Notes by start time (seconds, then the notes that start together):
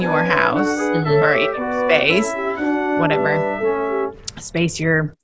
0.00 B3 D4 B4 G#5
0.24 C#4 E4
0.51 D4 F#4 A4 F#5
0.77 G#4 B4
1.04 A3 A4 C#5 E5
1.32 G4
1.53 B3 B4 D5
1.59 F#4
2.06 C#4 E4 A4 E5
2.34 G4
2.56 D4 F#4 F#5
3.08 G3 B4 E5
3.57 A3 C#4 A4
3.88 G4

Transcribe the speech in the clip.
your house mm-hmm. or in your space, whatever space you're